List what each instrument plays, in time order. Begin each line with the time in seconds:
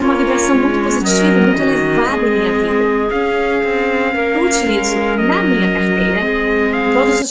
0.00 cello A#3, viola C#4, clarinet F4, trumpet C#5
0.51 cello G#3
1.01 cello F#3, clarinet A#4, trumpet D#5
1.56 cello D#3, clarinet F#4
2.06 cello G#3, viola C4, clarinet G#4
3.10 cello C#4, viola C#4, trumpet F5
3.63 cello C4
4.13 cello A#3, clarinet A#4
4.67 cello G#3
5.17 cello F#3, trumpet D#5
6.19 cello G#3, viola C4, clarinet G#4
6.72 trumpet F5